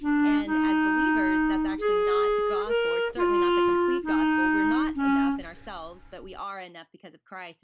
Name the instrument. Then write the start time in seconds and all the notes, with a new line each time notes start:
clarinet
0.00 D4
0.44 D#4
1.78 G#4
2.66 A#4
3.16 F4
4.02 D#4
4.92 C#4